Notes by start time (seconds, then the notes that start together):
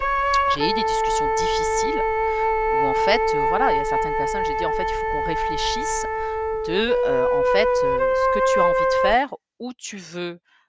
0.00 C#5
0.58 A4
6.87 B4
7.98 C5